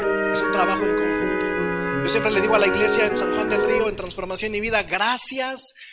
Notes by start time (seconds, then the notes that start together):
0.00 G3 D#4 A#4 D#5
0.42 C#5
0.78 G#3 G#4 B4
1.20 F#3
1.55 F3 C#4
1.92 C#3
2.31 F#3 F#4 A#4
2.73 G#3
3.08 B3 D#4 G#4
3.48 G#3 B3 A#4
3.68 B4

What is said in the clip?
Es un trabajo en conjunto. Yo siempre le digo a la iglesia en San Juan del Río, en Transformación y Vida, gracias